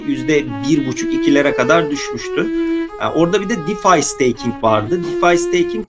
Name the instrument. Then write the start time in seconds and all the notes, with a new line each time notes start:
viola
0.00 D#4
0.48 C#4
0.73 D#4
0.96 E4
1.44 A4
1.94 G#4
2.19 F#4
2.40 E4
2.88 G#4
4.37 C#4
4.66 D#4
4.86 F4